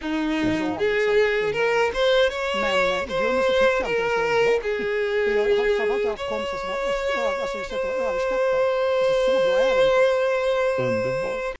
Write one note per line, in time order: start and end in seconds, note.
0.01 0.77 D#4
0.77 1.52 G#4
1.52 1.91 A#4
1.93 2.29 C5
2.29 3.06 C#5
3.08 3.83 C5
3.83 4.60 A#4
4.62 6.16 G#4
6.16 7.69 C#5
7.69 11.54 C5